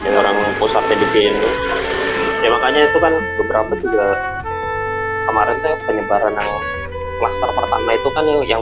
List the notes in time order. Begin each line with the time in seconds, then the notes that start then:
0.00 G#4
0.64 A4
1.23 B4
1.82 A4
3.83 F#4
4.43 A4
6.26 C#5
6.90 B4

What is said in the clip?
Yang orang pusatnya di sini. Ya makanya itu kan beberapa juga kemarin tuh penyebaran yang klaster pertama itu kan yang yang